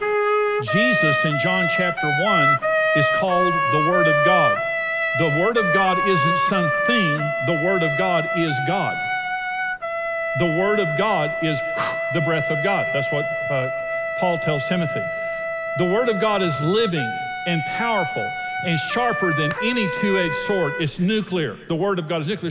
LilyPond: \new Staff \with { instrumentName = "trumpet" } { \time 4/4 \tempo 4 = 92 gis'4 dis''4 e''4 fis''8 e''8 | dis''4 cis''4 d''4 e''4~ | e''8 d''8 cis''4 d''4 e''4~ | e''4 fis''2 e''4~ |
e''1~ | e''1~ | e''2 fis''2~ | fis''4 d''4 b'2 | }